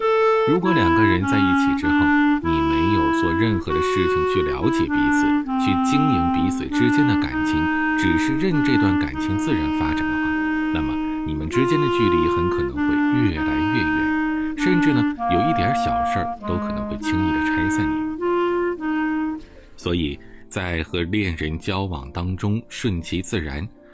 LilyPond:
\new Staff \with { instrumentName = "clarinet" } { \time 4/4 \tempo 4 = 99 a'4 e'4 cis'4 d'4 | e'2 fis'4. e'8 | d'4 c'2 d'4 | dis'2 d'4 dis'4~ |
dis'2. f'4~ | f'4 d'4 dis'2 | d'4 ais2 gis4 | dis'2 f'4 dis'4 | }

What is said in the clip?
如果两个人在一起之后，你没有做任何的事情去了解彼此，去经营彼此之间的感情，只是任这段感情自然发展的话，那么你们之间的距离很可能会越来越远。甚至呢，有一点小事儿都可能会轻易的拆散你们。所以在和恋人交往当中顺其自然，